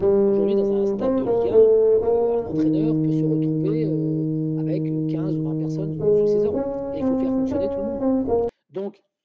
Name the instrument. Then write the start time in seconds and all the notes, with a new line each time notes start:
tuba
0.00 G3
1.00 C4
1.25 A#3
1.51 A3
2.01 A#3
2.49 D#3
6.00 G#3
6.53 C#4
7.00 C4
7.50 C#4
8.00 C4
8.28 A#3